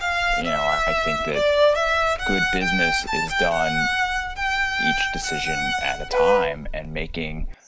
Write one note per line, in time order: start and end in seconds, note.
0.00 0.43 F5
0.44 1.31 E5
1.33 1.75 D5
1.75 2.18 E5
2.18 2.60 F#5
2.60 3.03 G5
3.07 3.28 A5
3.29 3.51 G5
3.51 4.35 F#5
4.35 5.22 G5
5.22 6.09 F#5
6.10 6.54 B4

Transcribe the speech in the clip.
you know i think that good business is done each decision at a time and making